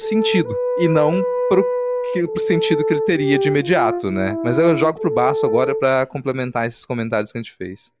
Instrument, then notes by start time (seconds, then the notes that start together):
horn
0.00 A4
0.44 B4
2.24 A4
3.13 G4
3.59 F4
4.04 E4
4.96 A4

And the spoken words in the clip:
sentido, e não pro que, pro sentido que ele teria de imediato, né? Mas eu jogo pro Baço agora para complementar esses comentários que a gente fez.